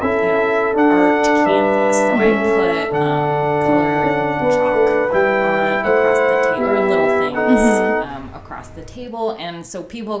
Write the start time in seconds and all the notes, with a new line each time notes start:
0.00 C#4 E4 A4 E5
0.73 D4 F#5
1.45 G3 B4 E5
2.18 A3 C#4 A4
2.89 D3 D4 F#5
3.64 D4
4.02 C#4
4.39 B3 B4
4.73 A3
5.11 G3 E4 G5
5.83 A3 C5 F#5
6.56 B3 G4 E5
7.33 D#4 A4 F#5